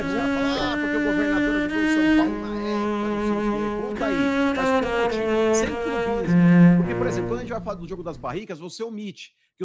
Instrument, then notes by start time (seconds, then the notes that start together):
cello
0.00 C#4
0.58 D4
1.70 D#4
2.25 G#3
3.99 C#4
4.55 C4
4.83 A#3
5.10 A3
5.67 A#3
6.27 F3
6.83 A#2